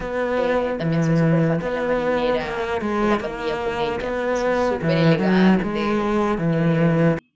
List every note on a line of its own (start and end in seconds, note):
0.00 0.79 B3
0.80 1.60 E3
1.61 2.41 B3
2.41 2.81 A#3
2.81 3.20 G#3
3.20 4.00 A#3
4.00 4.80 B3
4.82 5.18 E3
5.18 5.58 F#3
5.63 6.37 G#3
6.37 7.17 E3